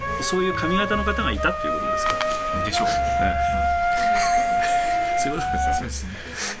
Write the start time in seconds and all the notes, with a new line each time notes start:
0.00 C#5
1.36 D#5
2.71 F5
5.35 F#5